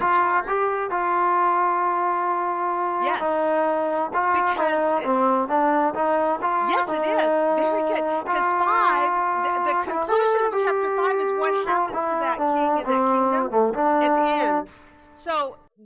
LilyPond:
\new Staff \with { instrumentName = "trombone" } { \time 4/4 \tempo 4 = 131 f'4 g'4 f'2~ | f'2. dis'4~ | dis'4 f'4 dis'4 c'4 | d'4 dis'4 f'4 dis'4~ |
dis'2 f'2~ | f'4. e'8 a'4 g'4~ | g'4. f'8 e'4 d'4 | c'4. a8 d'2 | }